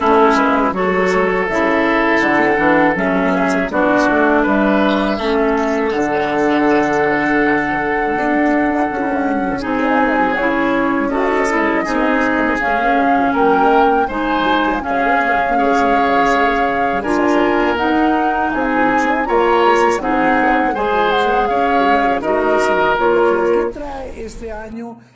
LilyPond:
<<
  \new Staff \with { instrumentName = "flute" } { \time 4/4 \tempo 4 = 81 a'8 b'8 cis''4 e''4 fis''4 | e''4 d''4 e''2 | fis''1~ | fis''4 gis''4 cis''4 dis''4~ |
dis''4 f''4 g''4 gis''4 | f''2. gis''4 | fis''4 gis''4 ais''4 fis''4 | gis''8 fis''8 f''4 dis''4 cis''4 | }
  \new Staff \with { instrumentName = "oboe" } { \time 4/4 e'4 a'2.~ | a'8 gis'8 fis'4 b'4 a'4~ | a'1~ | a'4 gis'2 a'4 |
gis'2 ais'4 c''4 | gis'4 cis''2 ais'4~ | ais'4 gis'4 cis''4 gis'4 | c''4 cis''4 ais'2 | }
  \new Staff \with { instrumentName = "clarinet" } { \time 4/4 cis'4 fis'4 e'4. d'8 | cis'4 d'2 cis'4 | d'1~ | d'4 dis'4 e'4 fis'8 e'8 |
dis'4 cis'2 dis'4 | cis'4 gis'2 f'4 | dis'2 f'4 dis'4 | gis'2 fis'4 f'4 | }
  \new Staff \with { instrumentName = "bassoon" } { \time 4/4 a8 gis8 fis4 cis4 d8 e8 | fis4 b8 a8 g4 a4 | d2. d'4 | cis'4 c'4 cis'2 |
c'4 cis'4 ais4 gis4 | cis'2. d'4 | dis'4 c'4 ais4 c'4 | gis4 cis'4 dis'4 ais4 | }
>>